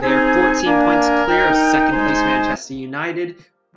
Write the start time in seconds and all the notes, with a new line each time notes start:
0.00 C4 D#4 G#4 G#5
0.63 A#3 D4 A#4
1.27 D#4 G5
1.91 G#3 C5 G#5